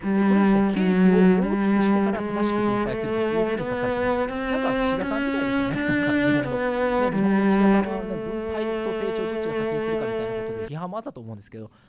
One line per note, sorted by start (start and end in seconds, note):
0.03 0.74 G3
0.75 1.42 F#3
1.42 2.14 G3
2.17 2.87 G#3
2.87 3.57 A3
3.57 4.29 B3
4.29 5.00 C4
5.01 5.73 C#4
5.74 6.44 D4
6.44 7.12 B3
7.12 7.83 G3
7.84 10.68 A3